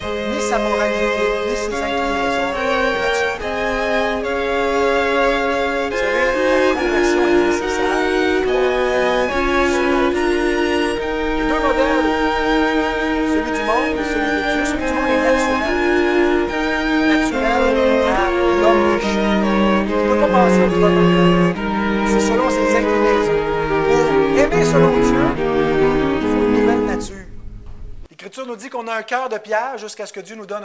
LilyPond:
<<
  \new Staff \with { instrumentName = "violin" } { \time 4/4 \tempo 4 = 71 dis''2 f''4 g''4 | gis''4 f''2 gis''4~ | gis''4 fis''4 gis''2 | ais''4 g''2. |
gis''8 g''4 gis''2 g''8~ | g''8 f''8 dis''8 cis''4 dis''8 cis''8 c''8~ | c''8 cis''4 ais'4 c''8 b'8 ais'8~ | ais'4 gis'4 g'4 gis'4 | }
  \new Staff \with { instrumentName = "violin" } { \time 4/4 c''2 cis''2 | dis''4 cis''2 c''4 | ais'2 dis''4 cis''8 b'8 | ais'1~ |
ais'4. c''4 ais'4.~ | ais'8 c''4 ais'2 gis'8~ | gis'4. ais'4. gis'4 | g'4 gis'8 e'8 dis'2 | }
  \new Staff \with { instrumentName = "viola" } { \time 4/4 gis'2. ais'4 | gis'2.~ gis'8 fis'8 | f'4 fis'2 f'4~ | f'4 dis'2.~ |
dis'4 d'16 dis'4~ dis'16 f'4 dis'8~ | dis'8 c'4 f'4 dis'4.~ | dis'8 f'4 dis'2~ dis'8~ | dis'8 cis'8 b4 ais8 b16 cis'16 b4 | }
  \new Staff \with { instrumentName = "cello" } { \time 4/4 gis2 cis'4 c'8 ais8 | c'4 cis'2 f'8 dis'8 | d'4 dis'4 b4 cis'4 | d'4 dis'2.~ |
dis'8 d'4 c'4 d'4 dis'8~ | dis'8 a4 ais8 gis8 g4 gis8 | fis8 f4 g4 gis4 dis8~ | dis4 e8 cis8 dis4 gis,4 | }
>>